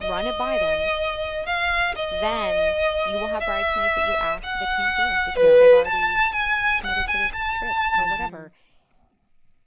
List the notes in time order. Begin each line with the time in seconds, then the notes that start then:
0.00 D#5
1.45 F5
1.95 D#5
3.40 E5
4.43 F#5
5.36 B4
5.84 A5
6.32 G#5
6.83 F#5
7.07 G#5
7.33 A5